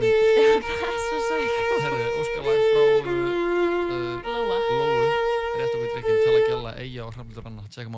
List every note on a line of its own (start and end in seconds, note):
0.00 0.60 A4
0.61 2.41 A#4
2.44 3.04 A4
3.04 4.22 F4
4.22 6.01 A#4
6.01 6.61 A4